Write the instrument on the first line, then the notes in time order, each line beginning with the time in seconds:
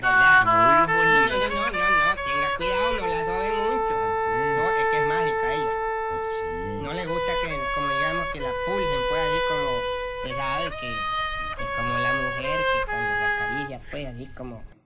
oboe
0.02 F#4
0.44 E4
0.87 A4
1.30 B4
1.49 C#5
1.72 D5
2.15 C#5
2.59 B4
3.01 A4
7.05 B4
7.49 C#5
8.39 B4
10.29 C#5
10.70 D#5
11.57 C#5
12.43 C5
12.87 G#4